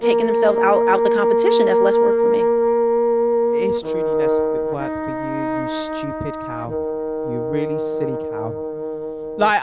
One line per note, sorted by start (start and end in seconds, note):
0.00 3.81 A#3
3.81 4.77 D#3
4.77 6.67 D#4
6.67 9.51 D#3